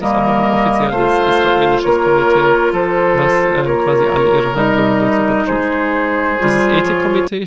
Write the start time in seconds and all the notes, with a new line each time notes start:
0.00 G3 A#3 A#4 D#5
0.89 A3 F4 C5 F5
1.82 A#3 A#4 C#5
2.72 F3 A4 C5
3.64 A#3 A#4 C#5
4.54 G3 D#4 D#5
5.46 G#3 G#4 C5
6.39 G3 F4
6.82 F3 C#5